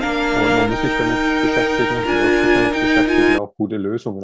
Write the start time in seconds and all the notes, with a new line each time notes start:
0.00 A#3 D4 A#4 F5
0.68 D#4 G5
2.05 D4 F4 G#5
2.70 D#4 G5
3.07 F4 G#5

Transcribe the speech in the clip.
Und man muss sich damit beschäftigen, man wird sich damit beschäftigen, da auch gute Lösungen